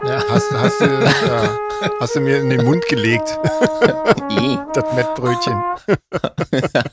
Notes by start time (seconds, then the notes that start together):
0.00 G#4
2.08 A#4
3.10 D#4
4.18 C#4
4.67 D#4
5.25 F4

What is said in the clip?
Ja. hast, hast, du, ja, hast du mir in den Mund gelegt, das Mettbrötchen.